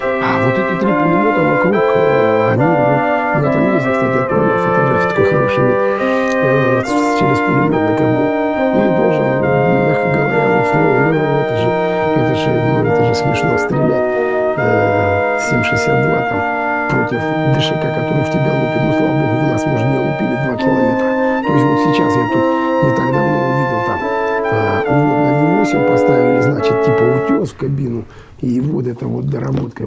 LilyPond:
<<
  \new Staff \with { instrumentName = "trumpet" } { \time 4/4 \tempo 4 = 70 e''4 f''4 g''4 f''4 | e''4 d''2 dis''4 | f''4 g''2 f''4~ | f''4 g''2 f''4 |
dis''4 f''2. | g''1 | a''4 ais''2 a''4~ | a''8 g''8 f''2 e''4 | }
  \new Staff \with { instrumentName = "horn" } { \time 4/4 c''4. b'8 c''4 d''4~ | d''8 c''4. b'4 c''4 | ais'2 c''2 | ais'2.~ ais'8 gis'8 |
fis'4 b'4 ais'2~ | ais'1 | c''4 ais'4 c''2 | a'2 gis'4 a'4 | }
  \new Staff \with { instrumentName = "trombone" } { \time 4/4 g'4 f'4 e'4 d'4 | e'8 g'8 a'4 g'2 | f'4 dis'2. | d'4 dis'2 d'4 |
dis'2. d'4 | dis'1~ | dis'4 f'4 c'4 f'4 | e'4 d'4 b4 cis'4 | }
  \new Staff \with { instrumentName = "tuba" } { \time 4/4 c'4 d'4 a4 b4 | c'4 f4 g4 c'4 | d'4 dis'8 d'8 c'8 ais8 gis4 | ais8 gis8 fis8 f8 dis4 ais4 |
b8 ais8 gis4 ais2 | dis2 dis'4 cis'4 | c'4 d'4 e'4 f'4 | cis'4 d'2 a4 | }
>>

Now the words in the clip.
А вот эти три пулемета вокруг, э, они вот... У меня там есть, я, кстати, отправлял фотографии, такой хороший вид, э, вот, через пулемет на Кабул. И должен, вот, мягко говоря, вот с него, ну, это же, это же, ну, это же смешно стрелять. Э, 7,62 там против ДШК, который в тебя лупит. Ну, слава богу, в нас, может, не лупили 2 километра. То есть вот сейчас я тут не так давно увидел там э, вот на Ми-8 поставили, значит, типа утес в кабину. И вот это вот доработка.